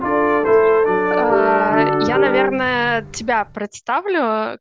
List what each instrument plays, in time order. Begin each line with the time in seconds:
0.00 tuba D4, trombone F4, horn A4, trumpet D5
0.44 tuba A3, trombone E4, trumpet C5
0.84 tuba F#3, trombone D4, trumpet D5
1.29 tuba G3, trumpet A#4
1.51 horn G4
1.70 tuba D3, horn F#4, trumpet A4
2.10 tuba G3, horn G4, trumpet A#4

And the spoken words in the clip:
А, я, наверное, тебя представлю